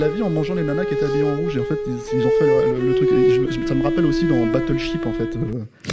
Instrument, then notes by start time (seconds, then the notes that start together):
viola
0.00 G#4
2.07 A4
2.77 F#4
3.45 E4